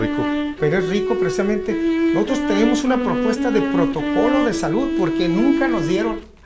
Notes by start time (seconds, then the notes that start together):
0.00 D4
0.57 F#4
1.69 E4
2.26 D4
2.85 B3
3.36 C#4
3.99 D4
4.50 E4